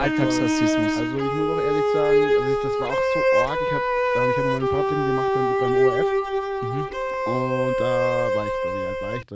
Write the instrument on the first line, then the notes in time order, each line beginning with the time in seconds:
violin
0.02 D#4
1.19 G#4
2.89 C5
3.48 B4
4.59 G4
6.92 C5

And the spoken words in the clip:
Alltagsrassismus. Also ich muss auch ehrlich sagen, also ich, das war auch so arg. Ich habe ähm, ich hab mal ein Praktikum gemacht beim, beim ORF mhm. und da war ich, wie alt war ich da?